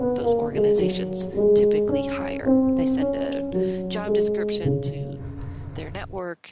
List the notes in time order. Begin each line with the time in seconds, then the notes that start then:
0.00 B3
0.23 A#3
0.56 G#3
0.78 F#3
1.36 G#3
1.88 C#4
2.45 C4
2.99 C#4
3.53 F#3
4.06 G#3
4.64 C#3